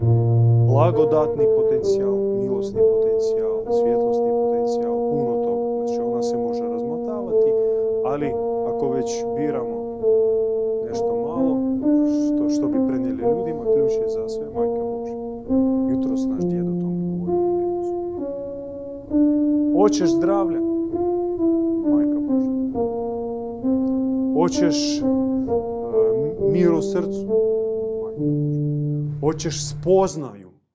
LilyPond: \new Staff \with { instrumentName = "tuba" } { \time 4/4 \tempo 4 = 66 ais,4 ais8 a8 g4 a4 | ais1 | a4 ais2 a4 | ais8 c'8 d'4 c'8 ais8 a4 |
ais4 c'4 f4 f'4 | cis'4 d'4 e'4 f'8 e'8 | d'8 c'8 ais4 c'4 d'8 c'8 | ais8 a8 g4 a4 d4 | }